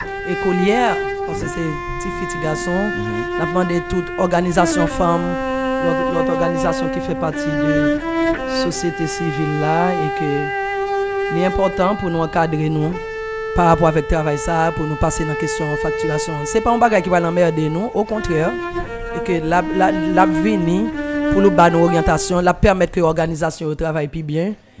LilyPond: \new Staff \with { instrumentName = "cello" } { \time 4/4 \tempo 4 = 86 g'2 f'2~ | f'2~ f'8 e'16 d'16 c'4~ | c'2~ c'8 d'4 e'8 | c'8 g'2.~ g'8~ |
g'2~ g'8 a'4.~ | a'1~ | a'2 f'4 ais4 | dis'2 d'4 g'4 | }